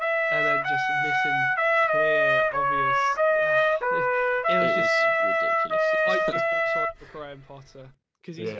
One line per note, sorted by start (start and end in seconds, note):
0.00 0.63 E5
0.64 1.57 F#5
1.57 1.88 E5
1.88 2.51 D#5
2.52 3.16 C#5
3.16 3.80 D#5
3.81 4.44 B4
4.44 5.69 E5
5.69 6.31 D#5
6.31 6.94 E5